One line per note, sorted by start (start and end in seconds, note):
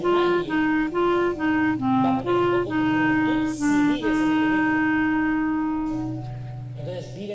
0.00 0.44 F4
0.45 0.89 D#4
0.91 1.35 F4
1.35 1.77 D#4
1.77 2.21 C4
2.23 2.66 F4
2.66 3.55 D#4
3.56 3.99 D4
3.99 6.21 D#4